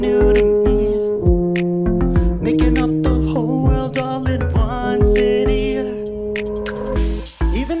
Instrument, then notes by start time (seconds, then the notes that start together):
tuba
0.00 G#3
1.21 F3
2.41 D#3
3.63 C#3
4.82 G#3